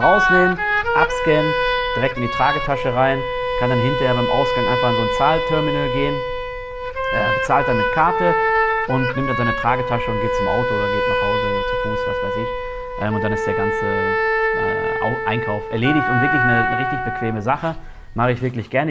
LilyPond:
\new Staff \with { instrumentName = "oboe" } { \time 4/4 \tempo 4 = 110 fis'4 gis'8 ais'8 b'2 | cis''4 b'2.~ | b'1~ | b'8. c''4 b'4 a'4~ a'16~ |
a'16 b'8 cis''4 b'2~ b'16~ | b'1 | a'1~ | a'4 fis'2. | }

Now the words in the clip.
rausnehmen, abscannen, direkt in die Tragetasche rein, kann dann hinterher beim Ausgang einfach in so ein Zahlterminal gehen, äh, bezahlt dann mit Karte und nimmt dann seine Tragetasche und geht zum Auto oder geht nach Hause zu Fuß, was weiß ich. Ähm, und dann ist der ganze äh, Einkauf erledigt und wirklich eine, eine, richtig bequeme Sache. Mache ich wirklich gerne.